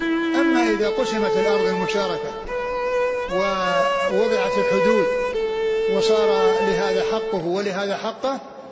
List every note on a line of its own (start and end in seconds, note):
0.00 0.80 E4
0.80 2.45 A4
2.47 3.29 B4
3.29 4.10 C#5
4.10 5.33 B4
5.33 7.38 A4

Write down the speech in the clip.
أما إذا قسمت الأرض المشاركة ووضعت الحدود وصار لهذا حقه ولهذا حقه